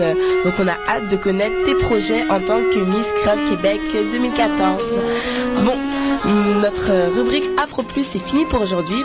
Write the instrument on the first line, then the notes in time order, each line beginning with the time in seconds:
viola
0.02 F#4
0.46 G#4
1.43 F#4
1.90 D#4
2.39 F#4
2.87 G#4
3.32 D4
3.58 D#4
4.30 D4
4.76 A#3
5.23 B3
5.71 C#4
6.19 G#4
6.67 F#4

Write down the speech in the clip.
Euh, Donc on a hâte de connaître tes projets en tant que Miss Kroll Québec 2014. Bon, notre rubrique Afro Plus est finie pour aujourd'hui.